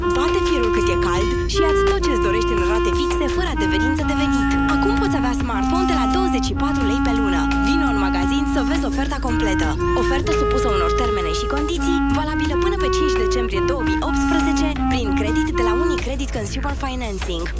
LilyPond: \new Staff \with { instrumentName = "clarinet" } { \time 4/4 \tempo 4 = 120 f'2. g'4 | f'2. dis'4 | cis'2. c'4~ | c'4 cis'2.~ |
cis'2~ cis'8 dis'4 f'8~ | f'8 gis'2. cis'8~ | cis'8 dis'8 f'8 fis'4. f'8 dis'8 | cis'4. c'8 cis'8 dis'8 f'4 | }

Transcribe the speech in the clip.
Bate firul cât e cald și ia tot ce-ți dorești în rate fixe, fără adeverință de venit. Acum poți avea smartphone de la 24 lei pe lună. Vino în magazin să vezi oferta completă. Ofertă supusă unor termene și condiții, valabilă până pe 5 decembrie 2018, prin credit de la Unicredit Consumer Financing.